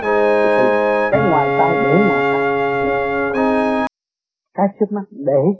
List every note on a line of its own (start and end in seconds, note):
0.00 1.11 G#3
0.00 1.12 D#4
0.00 1.15 C5
0.00 1.12 G#5
1.12 2.79 C#3
1.12 3.34 C#4
1.12 3.87 G#4
1.12 3.33 F5
2.83 3.33 C#4
3.33 3.87 C4
3.33 3.87 D#4
3.33 3.87 G#5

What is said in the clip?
tôi phải luyện. Cái ngoài tai, để ngoài tai cái trước mắt, để